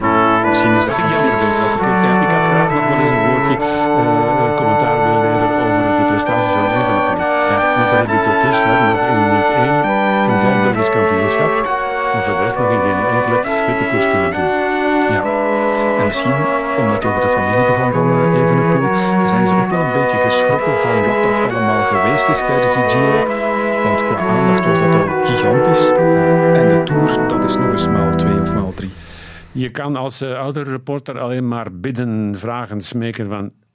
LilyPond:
<<
  \new Staff \with { instrumentName = "trumpet" } { \time 4/4 \tempo 4 = 67 a'8 b'8 cis''4 d''4 e''4 | fis''2. g''4 | fis''8 g''8 a''8 g''8 fis''4 g''8 fis''8 | e''4 fis''4 d''4 e''4 |
fis''4 e''2 dis''4 | cis''2 dis''4 e''4 | fis''8 e''8 dis''4 e''4 cis''4 | b'8 a'8 g'4 fis'8 e'4. | }
  \new Staff \with { instrumentName = "saxophone" } { \time 4/4 e'4 a'2.~ | a'2. b'8 cis''8 | d''4 a'2 b'4 | cis''2 b'4 a'8 g'8 |
fis'4 b'4 cis''4 b'4~ | b'4 ais'4 b'2 | cis''4 b'2 a'8 g'8 | fis'4 e'4 dis'4 b4 | }
  \new Staff \with { instrumentName = "trombone" } { \time 4/4 cis'8 d'8 e'4 fis'4 e'4 | d'1~ | d'4 e'4 d'2 | a'8 g'8 fis'2 e'4 |
d'2 cis'4 fis'4 | gis'4 fis'2 gis'4 | fis'2 e'2 | fis'16 b4.~ b16 a8 g4. | }
  \new Staff \with { instrumentName = "cello" } { \time 4/4 a,4 a8 gis8 fis8 e8 d8 cis8 | d2 d'4 b4 | ais8 b8 cis'4 d'4 g4 | a4 ais4 b4 cis'4 |
d'4 gis4 ais4 b4 | e4 fis4 b4 ais8 gis8 | ais4 b8 a8 gis4 fis8 e8 | dis4 e4 b,4 e,4 | }
>>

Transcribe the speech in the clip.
Mm Misschien is dat wat ik jammer vind. Wat ik, ik had graag nog wel eens een woordje uh, commentaar willen leveren over de prestaties van Evenepoel. Want dat heb ik tot dusver nog in niet één, tenzij het Belgisch kampioenschap, Maar voor de rest nog in geen enkele rittenkoers kunnen doen. Ja, en misschien, omdat je over de familie begon van uh, Evenepoel, zijn ze ook wel een beetje geschrokken van wat dat allemaal geweest is tijdens die Giro. Want qua aandacht was dat al gigantisch. Ja. En de Tour, dat is nog eens maal twee of maal drie. Je kan als uh, oudere reporter alleen maar bidden, vragen, smeken van